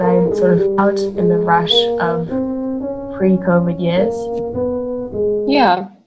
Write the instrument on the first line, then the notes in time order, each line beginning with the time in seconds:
tuba
0.01 A#3
0.30 G#3
0.56 G3
1.16 G#3
1.70 A#3
2.30 C4
2.80 C#4
3.96 A#3
4.54 B3
5.12 G#3